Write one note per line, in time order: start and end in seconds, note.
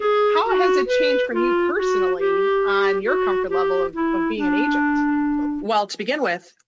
0.00 0.43 G#4
0.45 0.86 F#4
0.86 1.29 B4
1.31 1.74 F4
1.74 2.17 F#4
2.17 3.03 G4
3.03 3.46 F#4
3.47 3.91 G4
3.92 4.35 E4
4.35 5.65 D4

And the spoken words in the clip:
how has it changed from you personally on your comfort level of, of being an agent well to begin with